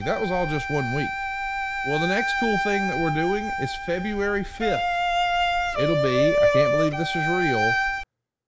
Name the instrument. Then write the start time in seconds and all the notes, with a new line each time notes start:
violin
0.00 G5
4.59 F5
5.75 D5
6.92 G5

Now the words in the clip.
That was all just one week. Well, the next cool thing that we're doing is February 5th. It'll be, I can't believe this is real,